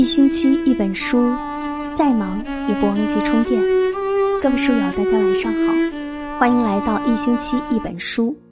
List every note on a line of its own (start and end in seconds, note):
0.00 0.99 E4
0.99 2.45 D4
2.45 2.94 C#4
2.95 3.44 D4
3.44 3.92 F#4
3.92 4.41 G4
4.43 4.92 C#4
4.92 5.41 F#4
5.43 5.91 E4
5.91 7.88 D4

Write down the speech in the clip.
一星期一本书，再忙也不忘记充电。各位书友，大家晚上好，欢迎来到一星期一本书，